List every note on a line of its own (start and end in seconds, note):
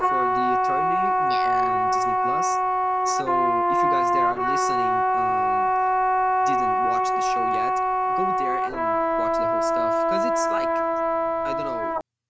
0.00 3.26 F#4
3.26 4.35 F4
4.36 8.72 F#4
8.73 12.00 E4